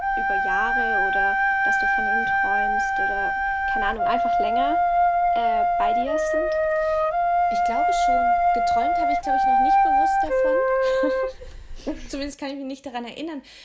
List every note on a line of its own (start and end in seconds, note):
0.00 3.95 G5
3.97 6.05 F5
6.05 7.11 D#5
7.11 9.21 F5
9.22 10.28 G5
10.28 11.33 C5